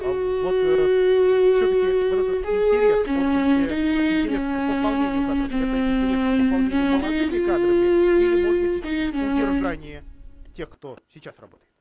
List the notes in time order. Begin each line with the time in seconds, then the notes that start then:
0.00 F#4
2.43 G#4
3.06 C#4
3.69 D#4
4.27 C#4
5.50 C4
6.70 C#4
7.01 D#4
7.30 F4
8.83 D#4
9.12 C#4